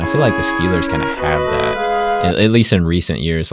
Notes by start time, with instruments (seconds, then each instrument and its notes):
0.00 bassoon C#3, clarinet E4, oboe G#4, flute C#5
0.57 bassoon C#4
0.87 oboe A#4
1.16 bassoon B3, clarinet F#4, oboe B4, flute D#5
1.45 bassoon A3
1.74 bassoon G#3, clarinet G#4, flute F5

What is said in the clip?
I feel like the Steelers kind of have that, at least in recent years.